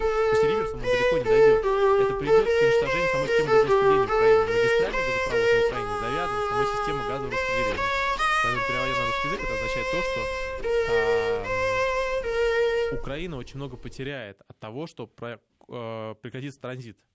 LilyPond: \new Staff \with { instrumentName = "viola" } { \time 4/4 \tempo 4 = 147 a'2 b'4 a'4 | g'4. a'8 ais'4 c''4 | ais'8 a'8 g'4 a'4 ais'4 | c''4 ais'4 gis'2~ |
gis'2 c''4 cis''4 | dis''4 cis''2 c''4~ | c''2 ais'2 | c''2 ais'2 | }